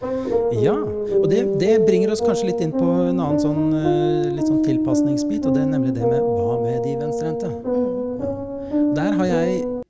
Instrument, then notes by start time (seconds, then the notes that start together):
tuba
0.02 C4
0.30 A#3
0.54 G#3
1.10 G3
1.64 A3
2.19 A#3
2.72 C4
3.28 D4
3.56 D#4
3.84 F4
4.36 D#4
4.89 D4
5.41 C4
6.00 A#3
7.64 B3
8.19 C#4
8.70 D4
9.29 B3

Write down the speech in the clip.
Ja, og det, det bringer oss kanskje litt inn på en annen sånn, eh, litt sånn tilpasningsbit, og det er nemlig det med hva med de venstrehendte? Ja. Og der har jeg